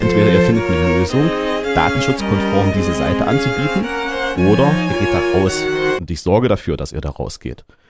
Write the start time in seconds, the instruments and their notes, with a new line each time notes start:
0.00 cello F3, viola F4, violin A4 C5
0.53 cello A#3, violin A#4 C#5
1.06 cello C4, viola D#4, violin G#4 D#5
1.63 viola C#4, cello C#4, violin F5
2.17 cello G3, violin A#4 D#5
2.73 cello G#3, viola C4, violin G#4
3.26 cello C#4, viola C#4, violin F5
3.57 cello C4
3.81 cello A#3, violin A#4 F#5
4.09 violin C5
4.35 cello F3, violin C#5 G#5
4.62 viola D#4
4.90 cello A#3, viola F4
5.44 cello D#3, viola F#4, violin F#5
5.74 violin C5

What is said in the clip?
Entweder ihr findet eine Lösung, datenschutzkonform diese Seite anzubieten, oder ihr geht da raus und ich sorge dafür, dass ihr da rausgeht.